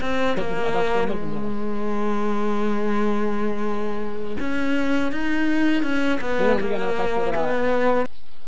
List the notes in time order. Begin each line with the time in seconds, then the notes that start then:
0.00 C4
0.37 A#3
1.07 G#3
4.39 C#4
5.12 D#4
5.82 C#4
6.21 B3
6.60 A#3
7.35 B3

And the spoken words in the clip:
vazifani ado qilolmaydi bundalar mening bilgan qaysilarga